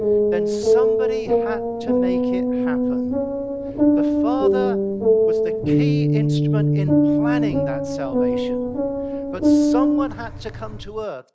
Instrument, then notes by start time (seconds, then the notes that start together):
tuba
0.00 G#3
0.62 A3
1.27 A#3
1.86 B3
3.11 C#4
3.77 D4
4.40 G3
5.00 A3
5.63 D3
6.87 D4
7.52 C#4
8.12 B3
8.74 C#4
9.41 D4